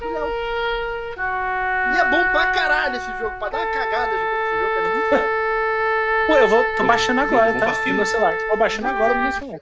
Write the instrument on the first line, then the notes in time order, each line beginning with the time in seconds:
oboe
0.00 A#4
1.16 F#4
3.51 A4
8.81 G4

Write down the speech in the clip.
do Léo. E é bom pra caralho esse jogo. Pra dar uma cagada jogando esse jogo é muito bom. Pô, eu vou, tô baixando agora, tá? No meu celular. Tô baixando agora no meu celular.